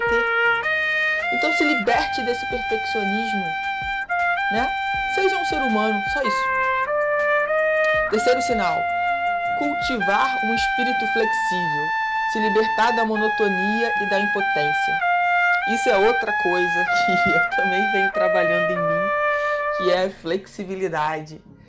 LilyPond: \new Staff \with { instrumentName = "trumpet" } { \time 4/4 \tempo 4 = 96 ais'4 dis''4 f''4 g''4~ | g''2~ g''8 f''8 g''4~ | g''2 c''4 d''4 | dis''4 f''2. |
g''2 a''2~ | a''4 gis''2 g''4 | f''4 g''4 gis''4 f''4 | g''4 dis''4 d''2 | }